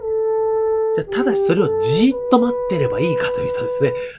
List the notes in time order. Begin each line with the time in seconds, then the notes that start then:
0.00 A4
1.07 G4
1.55 A4
2.10 B4